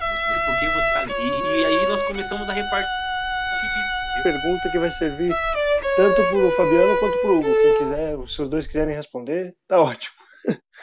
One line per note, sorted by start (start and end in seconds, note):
0.00 1.05 E5
1.08 2.13 C#5
2.15 5.29 F#5
5.29 5.54 E5
5.54 5.81 D5
5.82 6.34 C#5
6.34 7.40 B4
7.42 7.94 A4